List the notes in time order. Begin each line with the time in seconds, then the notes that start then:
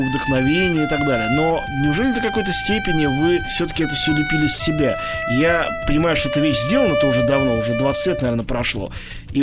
0.00 A5
0.36 G5
0.76 F5
1.54 G5
3.80 F#5
4.58 E5
6.09 D5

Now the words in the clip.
вдохновению и так далее. Но неужели до какой-то степени вы все-таки это все лепили с себя? Я понимаю, что эта вещь сделана-то уже давно, уже 20 лет, наверное, прошло. И